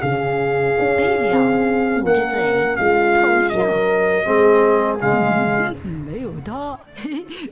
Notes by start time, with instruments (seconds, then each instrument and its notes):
0.00 tuba C#3, trombone C#4, horn G#4, trumpet F5
0.78 tuba C#4
1.31 tuba C4
2.03 tuba A#3, horn A#4, trumpet F#5
2.76 tuba G#3, horn F4, trumpet F5
3.49 tuba F#3, horn A#4, trumpet D#5
4.25 tuba G#3, trombone C4, horn G#4
5.00 tuba C#3, trombone G#3, trumpet F5